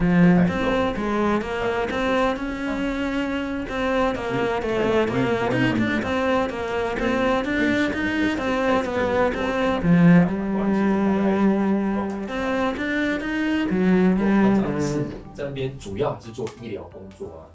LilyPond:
\new Staff \with { instrumentName = "cello" } { \time 4/4 \tempo 4 = 127 f4 c'4 gis4 ais4 | c'4 cis'2~ cis'8. c'16~ | c'8. ais4 a4 ais4 dis'16~ | dis'16 d'8 c'4 ais4 c'4 d'16~ |
d'8. dis'4 c'4 b4 c'16~ | c'8. f4 g2~ g16~ | g2 c'4 d'4 | dis'4 fis4 g4 d4 | }